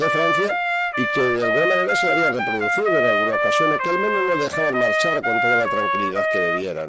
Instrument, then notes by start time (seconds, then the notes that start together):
trumpet
0.01 D5
0.48 F5
0.92 D5
1.40 D#5
1.88 F5
2.38 G5
2.60 F5
2.85 D#5
3.32 D5
3.79 C5
4.51 D5
4.73 D#5
5.22 F5
5.64 C#5
6.14 D#5